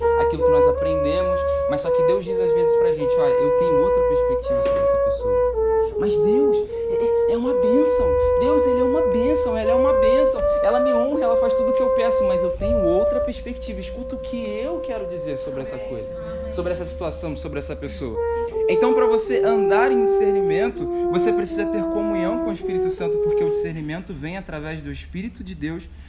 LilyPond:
\new Staff \with { instrumentName = "horn" } { \time 4/4 \tempo 4 = 81 ais'8 b'8 cis''4. b'8 ais'4 | b'2 cis''4 b'8 a'8 | gis'4 ais'4 b'2~ | b'4 c''4 d''4 c''4~ |
c''4 d''4 c''2~ | c''1~ | c''8 ais'8 a'4 g'2 | f'4 e'4. fis'8 gis'4 | }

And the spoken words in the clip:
aquilo que nós aprendemos, mas só que Deus diz às vezes para a gente: olha, eu tenho outra perspectiva sobre essa pessoa. Mas Deus é, é uma bênção. Deus, Ele é uma bênção. Ela é uma bênção. Ela me honra, ela faz tudo o que eu peço. Mas eu tenho outra perspectiva. Escuta o que eu quero dizer sobre essa coisa, sobre essa situação, sobre essa pessoa. Então, para você andar em discernimento, você precisa ter comunhão com o Espírito Santo, porque o discernimento vem através do Espírito de Deus